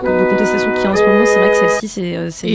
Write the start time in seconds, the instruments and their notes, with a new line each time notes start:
0.00 tuba B3, trombone D#4, horn F#4, trumpet B4
0.92 tuba G#3, trombone G#4, horn B4, trumpet D#5